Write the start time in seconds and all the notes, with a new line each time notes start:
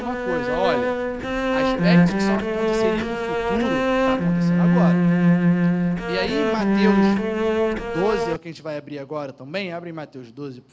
0.00 B3
1.23 C4
1.78 F3
2.09 G3
2.40 A3
3.01 A#3
3.61 C4
4.19 F3
5.98 A#3
6.29 A3
6.57 G3
7.17 A3
7.77 A#3